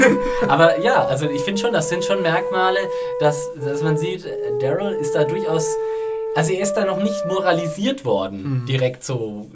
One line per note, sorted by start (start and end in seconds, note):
0.00 0.59 B4
0.59 1.19 C#5
1.21 1.51 B4
1.51 1.79 A#4
1.79 3.58 B4
3.58 4.18 A4
4.23 4.78 G#4
4.78 6.58 A4
6.58 7.78 D5